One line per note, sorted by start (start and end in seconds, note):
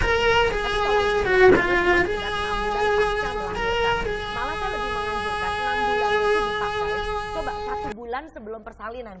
0.01 0.51 A#4
0.51 1.25 G#4
1.25 1.50 F#4
1.55 2.04 F4
2.04 3.55 G#4
3.55 4.05 A#4
4.05 7.92 G#4